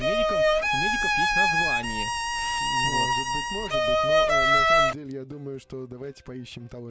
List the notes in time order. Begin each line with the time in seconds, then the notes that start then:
0.00 D#5
0.62 G#5
1.82 A#5
3.70 D#5
4.29 E5